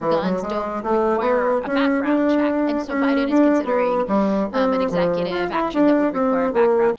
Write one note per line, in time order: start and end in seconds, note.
0.00 0.21 E3
0.22 0.42 F#3
0.42 0.83 G#3
0.83 1.19 A3
1.19 1.60 B3
1.66 2.04 C#4
2.04 2.85 D4
2.88 3.29 C#4
3.29 3.64 D4
3.64 4.05 B3
4.08 4.49 G3
4.52 4.90 C4
4.90 5.29 F3
5.29 5.50 F4
5.51 5.72 E4
5.73 6.13 D4
6.13 6.53 C4
6.53 6.94 A#3